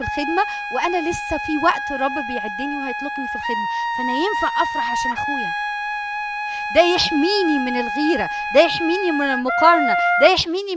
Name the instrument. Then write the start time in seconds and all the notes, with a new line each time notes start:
trumpet
0.00 G#5
3.42 A#5
5.15 G#5
9.46 F5